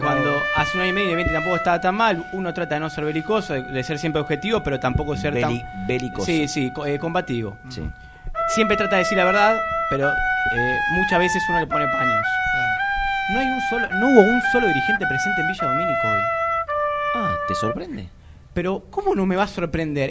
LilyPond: \new Staff \with { instrumentName = "trumpet" } { \time 4/4 \tempo 4 = 108 d''2 e''4 fis''4~ | fis''1~ | fis''1~ | fis''2. e''4~ |
e''2 fis''4 gis''4 | a''4 e''4 fis''4 g''4~ | g''4 fis''4 g''4 fis''4 | e''2 d''2 | }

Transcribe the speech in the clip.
cuando hace un año y medio Independiente tampoco estaba tan mal, uno trata de no ser belicoso, de, de ser siempre objetivo, pero tampoco ser Beli- tan... belicoso. Sí, sí, co- eh, combativo. Sí. Siempre trata de decir la verdad, pero eh, muchas veces uno le pone paños. Claro. No hay un solo, no hubo un solo dirigente presente en Villa Domínico hoy. Ah, ¿te sorprende? Pero, ¿cómo no me va a sorprender?